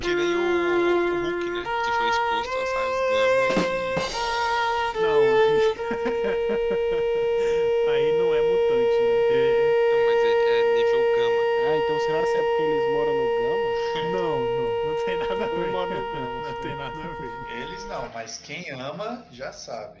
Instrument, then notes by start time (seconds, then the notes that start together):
violin
0.03 F4
1.64 A#4
2.45 C5
4.12 A#4
4.94 A4
5.76 A#4